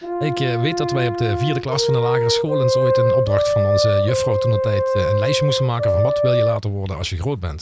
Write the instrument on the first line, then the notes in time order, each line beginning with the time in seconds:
horn
0.01 F4
1.68 A#4
2.47 C5
3.27 D5
4.07 C5
5.77 D5